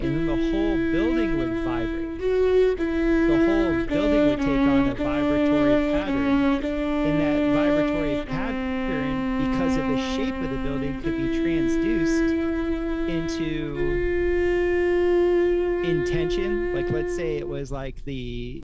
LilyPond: \new Staff \with { instrumentName = "viola" } { \time 4/4 \tempo 4 = 109 e'1 | fis'4 e'2 d'4 | cis'4 d'2 cis'4 | d'2. c'4~ |
c'1 | e'1~ | e'4 f'2.~ | f'1 | }